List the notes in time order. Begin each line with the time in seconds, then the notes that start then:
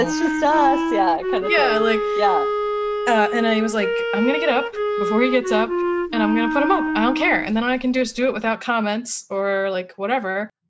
0.00 D#4
0.47 E4
1.19 F#4
1.41 G#4
3.78 A#4
4.72 G#4
5.41 F#4
5.66 F4
6.09 D#4